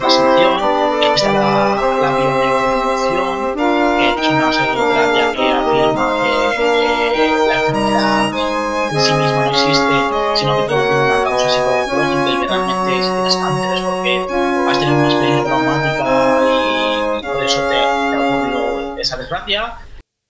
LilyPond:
<<
  \new Staff \with { instrumentName = "violin" } { \time 4/4 \tempo 4 = 101 c''4 d''2 e''4~ | e''2 f''4 g''4 | f''4 dis''4 f''2 | g''4 ais''4 gis''2 |
f''4 dis''4 fis''4 gis''4~ | gis''4 ais''2. | gis''2 g''4 gis''4~ | gis''4 f''2. | }
  \new Staff \with { instrumentName = "saxophone" } { \time 4/4 g'4. a'8 b'4 c''4~ | c''2 ais'2~ | ais'8 gis'8 g'4 c''4 ais'4~ | ais'2 c''4 dis''4 |
cis''4. c''8 cis''4 dis''4 | cis''1~ | cis''8 b'8 ais'2 c''4~ | c''4 gis'2. | }
  \new Staff \with { instrumentName = "saxophone" } { \time 4/4 e'4 d'4 g'2~ | g'2 f'4 dis'4 | d'4 dis'2 d'4 | dis'2. gis'4~ |
gis'2 fis'2 | f'4 fis'2. | f'2 dis'2~ | dis'4 cis'2. | }
  \new Staff \with { instrumentName = "bassoon" } { \time 4/4 c'4 b4 g4 c'4~ | c'2 d'4 dis'4 | ais4 c'8 ais8 gis4 ais4 | dis4 g4 gis4 c'4 |
cis'4 gis4 ais4 b4 | cis'4 fis2. | cis'4 d'4 dis'4 c'4 | gis4 cis'2. | }
>>